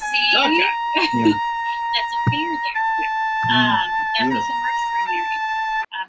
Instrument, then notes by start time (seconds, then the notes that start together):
trumpet
0.00 G#5
0.41 A#5
2.74 A5
4.30 A#5
5.06 A5